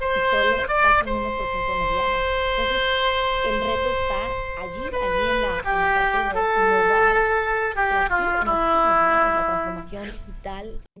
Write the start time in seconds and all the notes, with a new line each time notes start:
0.00 C5
0.67 D5
1.06 C5
4.92 B4
5.64 G4
6.34 A4
7.75 G4
8.09 F4
8.45 E4